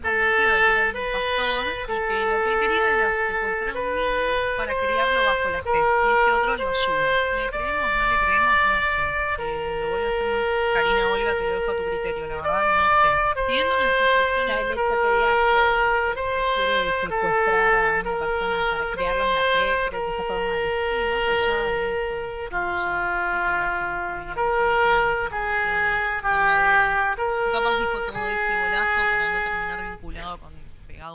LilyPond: \new Staff \with { instrumentName = "oboe" } { \time 4/4 \tempo 4 = 64 a'4 b'4 a'2 | b'4 c''4 ais'4 c''4 | d''2 ais'2~ | ais'4~ ais'16 d''4 c''4. ais'16~ |
ais'4~ ais'16 c''4 a'4 ais'8.~ | ais'16 c''4 ais'2~ ais'8. | f'2 ais'4 gis'4 | g'4 ais'4 gis'2 | }